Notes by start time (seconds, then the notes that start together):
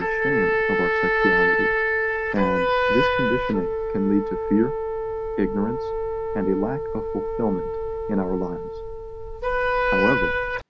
0.00 A4
2.36 B4
3.52 A4
9.42 B4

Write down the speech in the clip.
ashamed of our sexuality, and this conditioning can lead to fear, ignorance, and a lack of fulfillment in our lives. However,